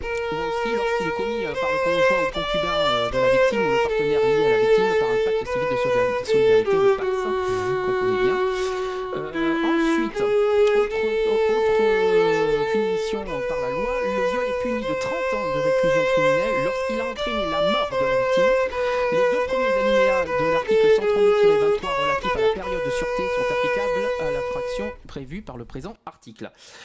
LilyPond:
\new Staff \with { instrumentName = "violin" } { \time 4/4 \tempo 4 = 77 ais'2 c''4 d''4 | c''8 ais'8 a'2 b'4 | a'8 g'8 fis'2. | e'4 gis'4 a'2~ |
a'4 b'2 c''4~ | c''2 d''4 c''4 | b'4 c''4 b'8 a'8 gis'4 | cis''8 b'16 a'16 b'2. | }